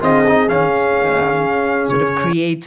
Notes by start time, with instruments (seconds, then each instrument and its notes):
0.00 tuba C4, trombone F4, horn G#4, trumpet D#5
0.27 trombone D#4
0.48 trombone C#4, tuba C#4, trumpet F5
1.88 tuba C#3, trumpet C#5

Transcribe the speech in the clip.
um, and um, sort of create